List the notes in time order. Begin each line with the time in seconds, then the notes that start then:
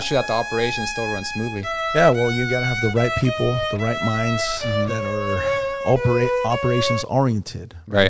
0.00 G#5
1.63 E5
2.14 F#5
2.96 E5
3.24 D#5
3.78 E5
4.60 D5
4.87 C#5
5.95 B4
6.49 C#5